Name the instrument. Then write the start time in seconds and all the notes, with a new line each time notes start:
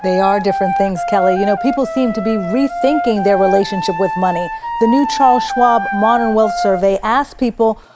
flute
0.00 G#5
0.46 G5
0.94 F5
1.35 G5
1.56 F5
1.80 E5
2.68 F5
3.15 G5
3.59 A5
4.61 A#5
5.04 A5
5.47 G5
6.39 F5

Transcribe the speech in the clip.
They are different things, Kelly. You know, people seem to be rethinking their relationship with money. The new Charles Schwab Modern Wealth Survey asked people